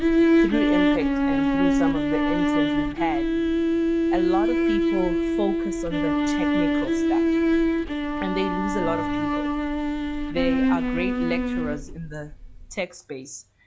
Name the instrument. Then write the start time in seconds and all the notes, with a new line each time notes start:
viola
0.00 E4
0.51 D4
0.98 C#4
1.94 D4
2.97 E4
5.91 D4
6.86 E4
7.88 D4
10.34 C4
10.79 B3